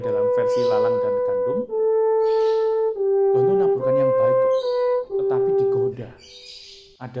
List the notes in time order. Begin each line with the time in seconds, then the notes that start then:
0.00 B4
1.69 A4
2.95 G4
3.80 C5
4.62 B4
5.09 G4